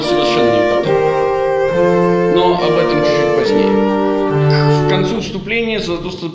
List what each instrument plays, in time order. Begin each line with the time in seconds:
0.00 double bass A#3, saxophone F4, viola A#4, violin D5
0.84 double bass D#3, saxophone G4, violin C5
1.71 double bass F3, saxophone F4, viola A4
2.57 double bass A#3, viola A#4, violin D5
3.01 viola A4
3.43 double bass G3, saxophone D4, violin A#4
3.88 viola G4
4.29 double bass D3, violin A4
4.74 viola F#4